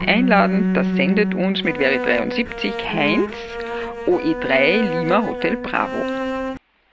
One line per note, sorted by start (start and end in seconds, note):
0.00 1.64 F#3
1.64 2.46 B3
2.48 2.89 A#3
2.90 3.29 G#3
3.29 4.11 A#3
4.11 5.74 B3
5.74 6.56 C4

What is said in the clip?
einladen. Das sendet uns mit Veri 73 Heinz OE3 Lima Hotel Bravo.